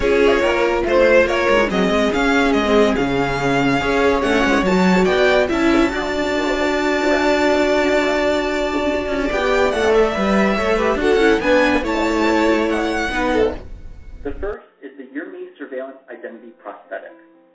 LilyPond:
<<
  \new Staff \with { instrumentName = "violin" } { \time 4/4 \tempo 4 = 142 cis''2 c''4 cis''4 | dis''4 f''4 dis''4 f''4~ | f''2 fis''4 a''4 | g''4 a''2.~ |
a''1~ | a''2 g''4 fis''8 e''8~ | e''2 fis''4 gis''4 | a''2 fis''2 | }
  \new Staff \with { instrumentName = "violin" } { \time 4/4 gis'4 ais'4 c''4 ais'4 | gis'1~ | gis'4 cis''2. | d''4 e''4 d''2~ |
d''1~ | d''1~ | d''4 cis''8 b'8 a'4 b'4 | cis''2. b'8 a'8 | }
  \new Staff \with { instrumentName = "viola" } { \time 4/4 f'1 | c'4 cis'4~ cis'16 c'8. cis'4~ | cis'4 gis'4 cis'4 fis'4~ | fis'4 e'4 fis'2~ |
fis'1~ | fis'2 g'4 a'4 | b'4 a'8 g'8 fis'8 e'8 d'4 | e'2. dis'4 | }
  \new Staff \with { instrumentName = "cello" } { \time 4/4 cis'4 ais4 a4 ais8 gis8 | fis8 gis8 cis'4 gis4 cis4~ | cis4 cis'4 a8 gis8 fis4 | b4 cis'4 d'2~ |
d'1~ | d'4. cis'8 b4 a4 | g4 a4 d'8 cis'8 b4 | a2. b4 | }
>>